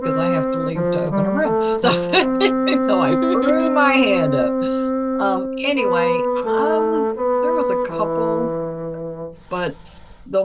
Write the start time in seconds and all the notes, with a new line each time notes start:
0.00 C4
0.75 F3
1.10 G3
1.42 A3
1.82 F3
2.18 C4
5.75 B3
6.43 A3
7.16 B3
7.87 E3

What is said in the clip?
because I have to leave to open a room. So, so I threw my hand up. Um, anyway, um, there was a couple, but the